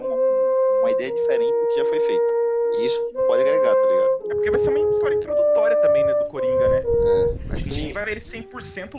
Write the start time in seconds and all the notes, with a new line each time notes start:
0.00 C5
1.06 A#4
3.14 C5
4.20 G#4
5.27 D5
6.35 C5
6.84 A#4